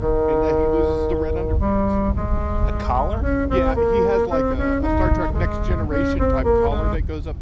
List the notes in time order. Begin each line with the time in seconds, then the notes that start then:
0.00 D#3
1.59 G3
2.16 G#3
3.20 C#4
3.49 C4
3.75 A#3
4.29 C4
4.57 C#4
4.81 D#4
5.33 G#3
5.90 C#4
6.18 C4
6.43 A#3
6.69 G#3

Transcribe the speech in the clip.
and that he loses the red underpants. A collar? Yeah, he has like a, a Star Trek Next Generation type collar that goes up